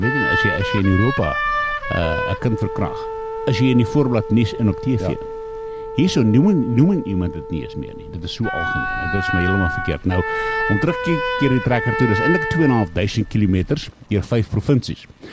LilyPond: \new Staff \with { instrumentName = "oboe" } { \time 4/4 \tempo 4 = 149 a'4. b'8 cis''4 d''4~ | d''8 cis''8 b'4 a'2~ | a'1~ | a'1~ |
a'1~ | a'4 fis'2.~ | fis'4 a'2 b'4~ | b'4 a'2. | }